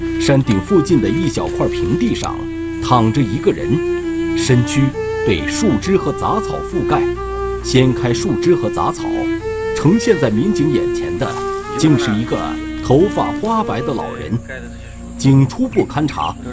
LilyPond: \new Staff \with { instrumentName = "viola" } { \time 4/4 \tempo 4 = 134 e'4 d'8 g'8 e'4 f'4~ | f'4 e'2. | f'4 e'4 d'4 a'4 | d'4 g'2 f'4 |
g'4 f'2. | e'4 a'4 ais'4 f'4~ | f'4 g'4 gis'8 f'8 dis'4~ | dis'4 d'4 ais2 | }